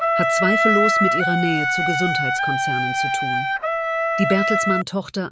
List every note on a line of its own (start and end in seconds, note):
0.00 1.20 E5
1.20 2.38 F#5
2.38 3.58 G5
3.62 4.82 E5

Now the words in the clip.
hat zweifellos mit ihrer Nähe zu Gesundheitskonzernen zu tun. Die Bertelsmann-Tochter